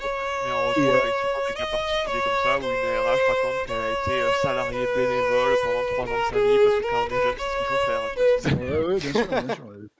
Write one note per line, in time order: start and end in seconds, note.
0.00 1.55 C#5
1.55 2.06 D#5
2.06 2.59 C#5
2.61 3.66 C5
3.67 4.72 C#5
4.72 6.03 B4
6.06 6.32 A#4
6.32 6.82 G#4
6.82 7.09 A#4
7.09 7.35 B4
7.38 8.16 C#5
8.16 8.42 B4